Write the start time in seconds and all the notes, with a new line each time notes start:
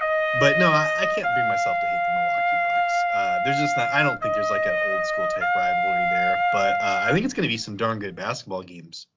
0.00 D#5
1.23 F5
4.21 D#5
5.40 F5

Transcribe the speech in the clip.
but no, I, I can't bring myself to hate the Milwaukee Bucks. Uh, there's just not. I don't think there's like an old school type rivalry there. But uh, I think it's going to be some darn good basketball games.